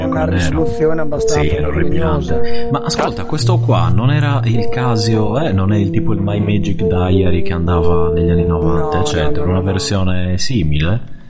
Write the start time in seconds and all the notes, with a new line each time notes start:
0.00 C4
0.56 A#3
1.14 A3
1.73 F3
2.26 A#3
3.38 A#2
4.54 A#3
5.66 E3
6.79 A3
7.08 G3
7.65 A3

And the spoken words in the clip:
una risoluzione abbastanza sì, vergognosa. Ma ascolta questo qua non era il Casio eh, non è il tipo il My Magic Diary che andava negli anni 90 No, eccetera no, no, una no. versione simile?